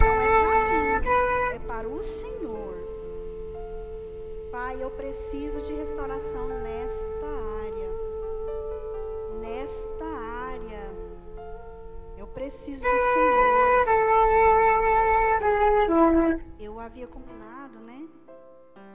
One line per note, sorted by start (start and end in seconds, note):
0.00 1.01 A4
1.04 1.55 B4
1.55 12.83 A4
12.83 13.85 B4
13.86 15.40 A4
15.40 15.88 G#4
15.88 16.39 E4